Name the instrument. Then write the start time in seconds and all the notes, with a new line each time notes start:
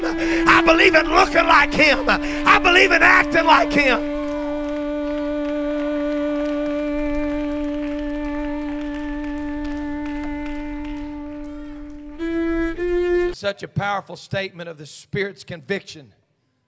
viola
0.00 E4
1.14 D4
12.19 E4
12.77 F4